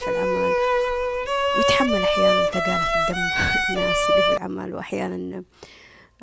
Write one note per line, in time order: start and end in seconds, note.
0.01 1.26 B4
1.26 1.87 C#5
1.87 2.50 D5
2.52 3.12 E5
3.12 3.75 F#5
3.75 4.38 D5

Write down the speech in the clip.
في العمل. ويتحمل أحيانا ثقالة الدم الناس اللي في العمل وأحيانا